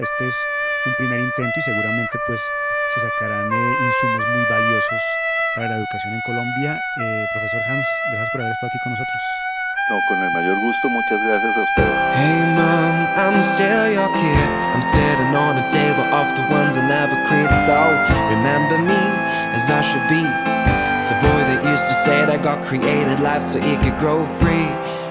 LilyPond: \new Staff \with { instrumentName = "trumpet" } { \time 4/4 \tempo 4 = 86 d''2 e''4 d''4~ | d''4 c''4 d''4 e''4 | fis''2 e''2 | fis''2 g''2~ |
g''1 | ais''2 g''2 | gis''4 f''4 ais''4 gis''4~ | gis''4 g''2 f''4 | }